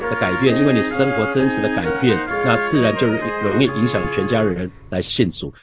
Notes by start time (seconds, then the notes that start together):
0.00 A#3 F4 A#4 C#5
0.46 C4 D#4 G#4 D#5
0.90 C#4 F5
1.36 C4 D#4 G#5
1.82 A#3 C#4 A#4 F#5
2.05 D#4 C5
2.26 G#3 F4 C#5 F5
2.73 F#3 A#4 D#5
2.95 C5
3.08 A#4
3.20 G#3 G#4 C5
3.41 F#4
3.63 C#3 F4 G#4 C#5